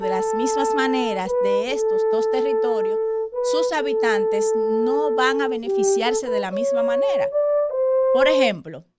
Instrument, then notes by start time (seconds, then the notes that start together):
horn
0.00 A4
1.25 B4
1.67 A4
3.32 B4
3.76 A4
5.63 G4
6.02 A4
6.24 B4
6.49 C#5
7.31 D5
7.70 C5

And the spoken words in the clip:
de las mismas maneras de estos dos territorios, sus habitantes no van a beneficiarse de la misma manera. Por ejemplo,